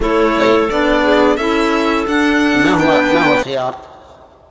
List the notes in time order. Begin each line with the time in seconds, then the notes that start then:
0.00 A3 E4 A4 C#5
0.70 B3 D4 D5
1.03 G#4
1.36 C#4 E4 A4 E5
2.06 D4 F#5
2.78 B3 B4 G5